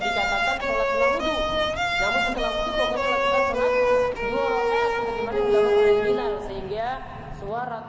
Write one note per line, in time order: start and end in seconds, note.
0.00 0.59 F5
0.60 1.19 C#5
1.19 1.75 D#5
1.75 2.34 F5
2.37 2.96 D#5
2.96 3.53 C#5
3.53 4.12 B4
4.15 5.30 A#4
5.30 6.47 G#4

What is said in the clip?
dikatakan sholat sunnah wudhu. Namun setelah wudhu pokoknya lakukan sholat dua rakaat sebagaimana yang dilakukan oleh Bilal sehingga suara